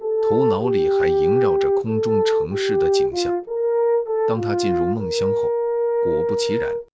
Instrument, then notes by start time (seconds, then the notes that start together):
horn
0.00 A4
0.60 G4
1.86 A4
2.50 G4
3.11 F4
3.47 A#4
4.06 A4
4.36 F4
4.99 A#4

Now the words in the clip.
头脑里还萦绕着空中城市的景象。当他进入梦乡后，果不其然，